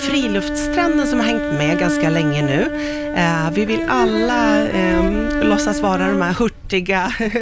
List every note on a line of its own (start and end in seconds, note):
0.00 0.19 C#4
0.19 3.66 D4
3.69 3.88 E4
3.88 4.09 F#4
4.09 4.28 E4
4.28 4.69 D4
4.71 5.11 E4
5.11 5.90 D4
5.90 6.31 C#4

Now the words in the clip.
friluftstrenden som har hängt med ganska länge nu. Eh, vi vill alla eh, låtsas vara de här hurtiga